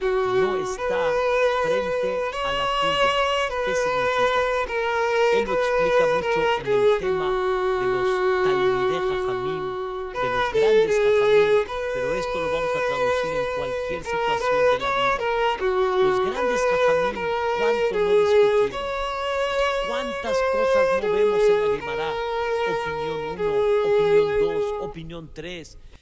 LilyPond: \new Staff \with { instrumentName = "violin" } { \time 4/4 \tempo 4 = 77 fis'4 b'2 cis''4~ | cis''8 b'4. ais'4 b'4 | ais'8 gis'8 fis'2.~ | fis'4 b'8 a'8 gis'4 b'4~ |
b'2 ais'8 b'8 cis''8 ais'8 | fis'4 b'4 ais'4 gis'4 | cis''2 c''4 gis'4 | ais'2 gis'2 | }